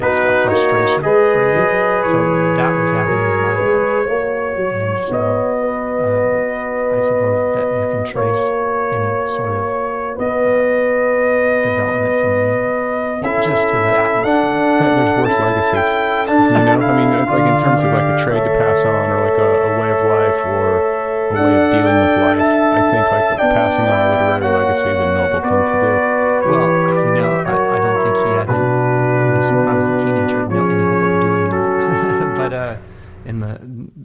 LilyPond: <<
  \new Staff \with { instrumentName = "trumpet" } { \time 4/4 \tempo 4 = 59 b'8 cis''8 dis''4 cis''2~ | cis''4 dis''2. | cis''2 dis''2~ | dis''4 e''4 fis''4 a''8 g''8 |
a''8 f''4. e''2~ | e''4 fis''8 g''8 a''4 g''4 | fis''4 d''4 cis''8 d''16 e''16 cis''4 | b'2 cis''4 a'4 | }
  \new Staff \with { instrumentName = "horn" } { \time 4/4 fis'4 b'2 ais'8 b'8 | cis''4. b'2~ b'8 | cis''2 b'2~ | b'4 a'2.~ |
a'4 d''4 cis''2~ | cis''4 d''4 e''4 d''4 | cis''4 b'2 ais'4 | fis'2 gis'4 fis'4 | }
  \new Staff \with { instrumentName = "trombone" } { \time 4/4 dis'4 gis'2. | fis'1~ | fis'1~ | fis'4 e'4 d'4 e'4 |
d'8 e'8 f'8 g'8 a'2~ | a'2. d'8 e'8 | fis'2 g'4 fis'8 e'8 | d'2 cis'2 | }
  \new Staff \with { instrumentName = "tuba" } { \time 4/4 b8 ais8 gis8 fis8 e4 fis8 gis8 | ais8 fis8 b2. | ais2 b2~ | b4 cis'4 d'4 cis'4 |
d'4 d4 a2~ | a4 d'4. cis'8 b4 | ais4 b4 e4 fis4 | b,4 b4 f4 fis4 | }
>>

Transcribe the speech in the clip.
it's a frustration for you. So that was happening in my house, and so uh, I suppose that you can trace any sort of uh, development from me it, just to the atmosphere. There's worse legacies, you know. I mean, like in terms of like a trade to pass on, or like a, a way of life, or a way of dealing with life. I think like passing on a literary legacy is a noble thing to do. Well, you know, I, I don't think he had, at least when I was a teenager, no any hope of doing that. but uh, in the